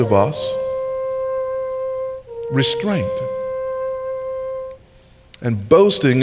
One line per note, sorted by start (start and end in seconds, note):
0.00 0.32 A#4
0.33 2.26 C5
2.27 2.89 A#4
2.89 4.82 C5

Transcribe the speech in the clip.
of us restraint and boasting